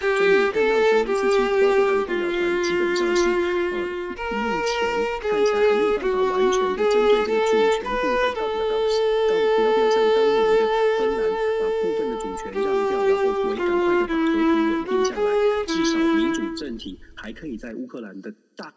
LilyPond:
\new Staff \with { instrumentName = "violin" } { \time 4/4 \tempo 4 = 115 g'4 a'4 g'2 | f'1 | ais'2 gis'4. fis'8~ | fis'4 gis'4 a'4 b'4 |
a'1~ | a'1 | g'2 f'4 e'4~ | e'8 fis'8 gis'4 e'2 | }